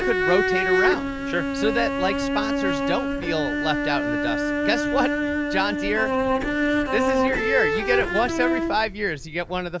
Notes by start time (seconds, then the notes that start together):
0.00 F#4
0.93 C#4
3.24 D4
5.96 C4
6.44 D4
6.86 C4
7.36 A4
7.79 G4
8.04 F4
8.27 E4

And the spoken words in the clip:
could rotate around. Sure. So that like sponsors don't feel left out in the dust. Guess what, John Deere? This is your year. You get it once every five years. You get one of the